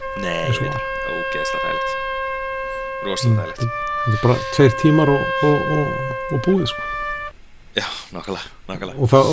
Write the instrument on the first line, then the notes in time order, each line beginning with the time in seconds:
oboe
0.00 C5
3.57 D5
4.32 C5
6.56 D5